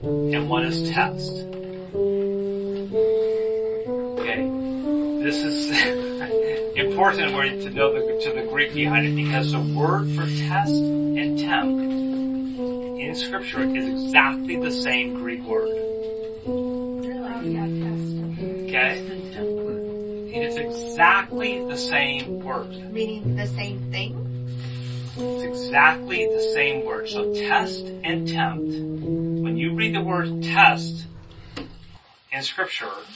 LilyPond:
\new Staff \with { instrumentName = "tuba" } { \time 4/4 \tempo 4 = 62 d8 e8 fis4 g4 a4 | b8 c'8 d'4 b8 a8 g4 | a4 d2 d'4 | c'4 b4 c'4 b4 |
a4 b4 e4 fis4 | gis4 ais4 b4 fis4 | b,2 b4 a4 | gis8 fis8 e8 dis8 e2 | }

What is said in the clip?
and one is test. Okay. This is important where- to know the, to the Greek behind it because the word for test and tempt in scripture is exactly the same Greek word. Really? Oh yeah, test. And tempt. Okay? Test and tempt. It is exactly the same word. Meaning the same thing? It's exactly the same word. So test and tempt, when you read the word test in scripture